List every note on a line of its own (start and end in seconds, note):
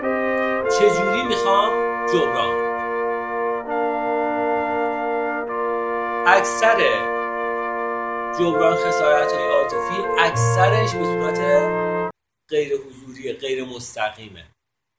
0.00 0.61 C4
0.00 0.62 G4
0.00 1.24 C5
0.00 0.62 D#5
0.61 1.22 A3
0.61 3.65 F4
0.61 1.24 F5
1.24 8.47 A#3
1.24 8.48 A#4
1.24 3.67 D5
3.65 5.46 D4
3.65 5.47 F5
5.47 11.52 F4
5.47 8.51 D5
8.47 9.69 A3
8.47 9.70 C5
8.47 9.13 F5
9.14 9.70 D#5
9.70 10.31 A#3
9.70 10.01 A#4
9.70 10.01 C#5
10.02 10.33 A4
10.02 10.31 C5
10.31 10.89 A#2
10.31 10.91 A#4
10.31 10.91 C#5
10.89 12.10 F3
10.89 12.11 A4
10.89 12.11 C5
11.52 12.11 D#4